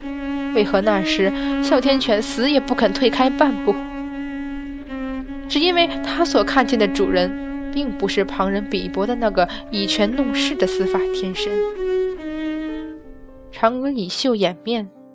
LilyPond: \new Staff \with { instrumentName = "viola" } { \time 4/4 \tempo 4 = 148 cis'2 dis'4 cis'4~ | cis'8 c'8 cis'2.~ | cis'1 | c'4 cis'2.~ |
cis'1~ | cis'1 | dis'4 cis'4 fis'2 | gis'4 fis'4 dis'2 | }